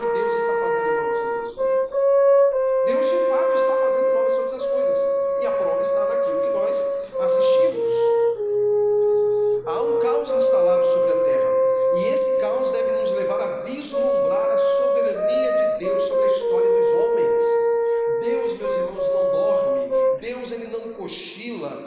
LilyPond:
\new Staff \with { instrumentName = "horn" } { \time 4/4 \tempo 4 = 95 ais'2~ ais'8 c''8 cis''4 | c''2.~ c''16 cis''8.~ | cis''2.~ cis''16 c''8.~ | c''16 ais'4 gis'2 ais'8.~ |
ais'16 c''2.~ c''8.~ | c''2 cis''2 | dis''4 cis''8 c''8 ais'2~ | ais'4. c''8 cis''4. c''8 | }